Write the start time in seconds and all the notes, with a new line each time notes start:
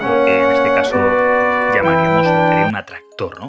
0.00 A#3 C#4 C#5 F#5
0.90 B3 F#4 B4 D5
1.80 E3 E4 G5
2.24 D4